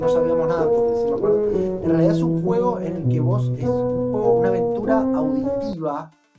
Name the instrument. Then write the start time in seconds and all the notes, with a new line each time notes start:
tuba
0.00 B3
0.59 A#3
1.21 G#3
1.52 F#3
1.82 E3
2.42 F#3
3.03 B2
3.62 B3
4.22 A#3
4.86 C4
5.43 C#4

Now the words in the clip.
no sabíamos nada, porque sí me acuerdo. En realidad es un juego en el que vos, es un juego, una aventura auditiva,